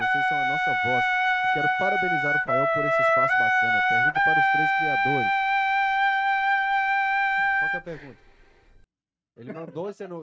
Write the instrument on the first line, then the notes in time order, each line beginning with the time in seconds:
trumpet
0.00 F#5
2.47 E5
3.29 F#5
4.14 G5